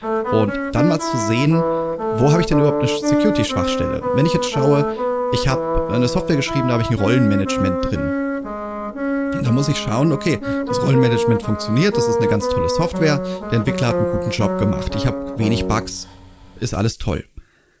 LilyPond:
\new Staff \with { instrumentName = "bassoon" } { \time 4/4 \tempo 4 = 121 a8 b8 cis'8 d'8 e'4 e4 | a4 d4 d'4 c'4 | b4 a4 b4 e4~ | e4 e'4 cis'4 c'4 |
cis'4 gis4 cis'4 gis4~ | gis4 cis'8 b8 ais4 gis4 | ais4 b4 fis4 gis8 fis8 | f4 fis4 cis4 fis,4 | }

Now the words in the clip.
Und dann mal zu sehen, wo habe ich denn überhaupt eine Security-Schwachstelle? Wenn ich jetzt schaue, ich habe eine Software geschrieben, da habe ich ein Rollenmanagement drin. Da muss ich schauen, okay, das Rollenmanagement funktioniert, das ist eine ganz tolle Software, der Entwickler hat einen guten Job gemacht, ich habe wenig Bugs, ist alles toll.